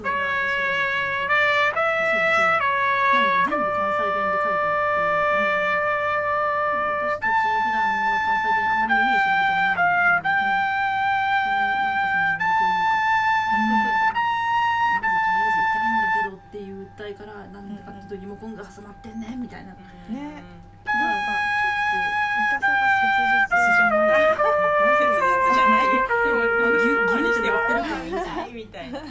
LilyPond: \new Staff \with { instrumentName = "trumpet" } { \time 4/4 \tempo 4 = 69 cis''4. d''8 e''4 cis''4 | d''1~ | d''16 a''2 g''4 f''8 g''16~ | g''2~ g''16 a''4.~ a''16~ |
a''16 ais''4 a''4. g''4~ g''16~ | g''1 | gis''2 g''4 f''8 dis''8 | d''4 c''4 ais'2 | }